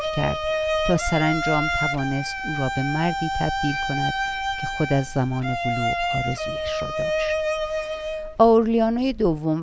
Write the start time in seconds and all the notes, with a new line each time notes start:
0.00 D#5
0.98 F5
1.97 G5
5.42 F5
6.37 D#5